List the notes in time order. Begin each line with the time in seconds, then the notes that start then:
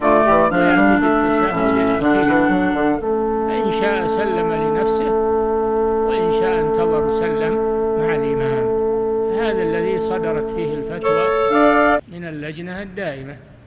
0.00 D3 A3 F4 D5
0.23 E3 G4
0.48 F3 D4 A4 F5
0.75 G3
0.99 A3 E5
1.50 A2 C#4
2.00 D3 D4 F#5
2.27 E3
2.49 F#3
2.73 D3
2.99 A3 C#4 E5
11.01 A4 C#5
11.48 D4 D5 F5